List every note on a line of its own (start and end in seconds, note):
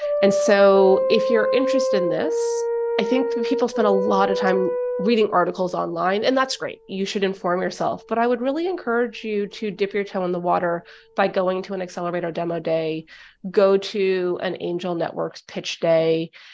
0.00 0.72 D5
0.72 2.19 C5
2.19 3.67 A#4
3.71 5.19 B4
5.19 12.78 A4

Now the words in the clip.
And so if you're interested in this, I think people spend a lot of time reading articles online, and that's great. You should inform yourself. But I would really encourage you to dip your toe in the water by going to an accelerator demo day, go to an angel networks pitch day,